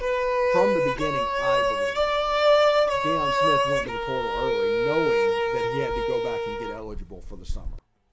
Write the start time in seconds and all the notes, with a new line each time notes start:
0.00 B4
0.99 C#5
1.95 D5
2.89 C#5
3.88 A#4